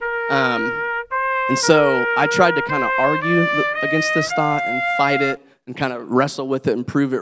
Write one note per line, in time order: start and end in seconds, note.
0.00 1.07 A#4
1.11 1.62 C5
1.62 2.68 A#4
2.68 3.21 C5
3.21 3.74 D5
3.74 4.27 D#5
4.29 5.36 F5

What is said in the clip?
Um, and so I tried to kind of argue against this thought and fight it and kind of wrestle with it and prove it